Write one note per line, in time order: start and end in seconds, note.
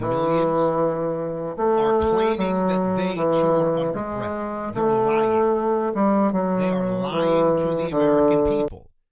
0.00 1.56 E3
1.56 2.35 A3
2.37 3.15 F#3
3.15 3.93 E3
3.93 4.72 G#3
4.74 5.92 A3
5.94 6.32 G3
6.32 7.10 F#3
7.10 7.89 E3
7.90 8.68 D3